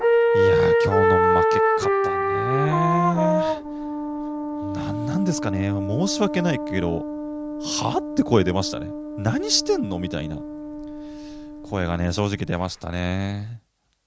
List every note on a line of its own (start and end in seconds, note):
0.00 0.90 A#4
0.90 1.80 A4
1.81 2.70 G4
2.70 3.15 F4
3.15 3.57 D#4
3.57 12.53 D4